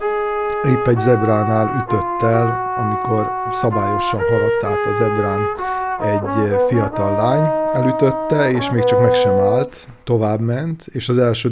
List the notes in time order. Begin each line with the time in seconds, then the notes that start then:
0.00 G#4
0.95 F#4
1.88 F4
2.32 F#4
3.71 F4
4.18 A#4
4.64 G#4
5.57 F#4
5.99 D#4
6.25 C#4
6.48 B3
6.71 C#4
6.92 D#4
8.58 C#4
8.75 B3